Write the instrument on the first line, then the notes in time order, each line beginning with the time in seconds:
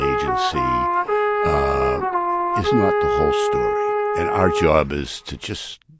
trombone
0.00 G#4
0.26 F#4
0.53 F4
1.07 G#4
2.00 F#4
2.12 F4
2.63 G#4